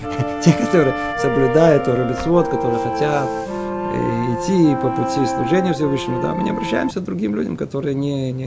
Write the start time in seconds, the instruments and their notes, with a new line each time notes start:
0.00 bassoon D4, clarinet A4, oboe D5, flute F5
1.14 bassoon A#3, clarinet A#4
1.74 bassoon C4
2.30 bassoon A#3, clarinet E4, oboe C5, flute G5
2.88 bassoon A3
3.44 bassoon G3, clarinet F4, flute A5
4.05 bassoon F3
4.60 bassoon C4, clarinet E4, flute G5
5.75 bassoon F3, clarinet F4, flute A5
6.36 clarinet E4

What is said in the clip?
те, которые соблюдают Тору которые хотят идти по пути служения Всевышнему, да, мы не обращаемся к другим людям, которые не, не,